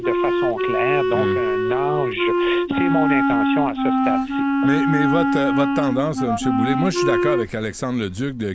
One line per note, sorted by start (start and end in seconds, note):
0.00 0.53 F4
0.54 2.13 F#4
2.15 2.67 F4
2.67 3.73 C#4
3.73 4.26 C4
4.26 6.11 C#4
6.12 6.25 C4
6.25 6.38 A#3
6.39 6.91 C4
6.91 7.44 F4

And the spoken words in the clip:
de façon claire, donc hmm. un âge. C'est mon intention à ce stade-ci. Mais, mais votre, votre tendance, M. Boulay, moi je suis d'accord avec Alexandre Leduc de